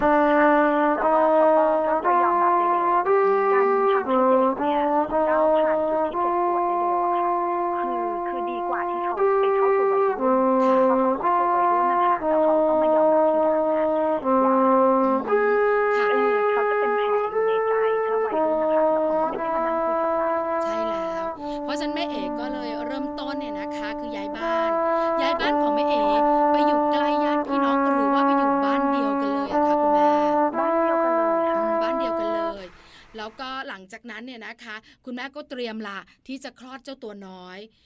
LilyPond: \new Staff \with { instrumentName = "trombone" } { \time 4/4 \tempo 4 = 59 d'4 dis'4 f'4 g'4 | c'8 d'8 dis'4 f'2~ | f'4 g'4 c'4 f'4 | dis'2 c'4 gis'4~ |
gis'4 a'4 dis'4 e'4~ | e'4 d'2. | e'4 d'2 cis'4~ | cis'4 d'4 e'2 | }